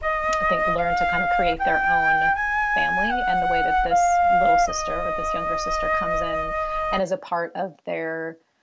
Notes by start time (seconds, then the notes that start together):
0.01 D#5
0.77 F5
1.58 G5
2.35 G#5
3.10 F#5
3.89 F5
4.66 D#5